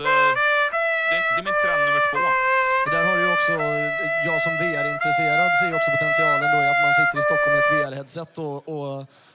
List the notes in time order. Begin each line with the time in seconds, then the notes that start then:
0.04 C5
0.35 D5
0.72 E5
1.45 D5
2.14 C5
2.86 D5
3.58 E5
5.00 F5
5.71 E5
6.41 F5
7.15 D5